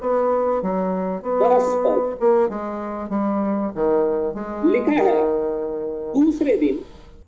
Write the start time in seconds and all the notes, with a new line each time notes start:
0.00 B3
0.62 F#3
1.22 B3
2.19 A#3
2.49 G#3
3.09 G3
3.74 D#3
4.34 G#3
4.94 D#3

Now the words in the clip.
दस पद। लिखा है, दूसरे दिन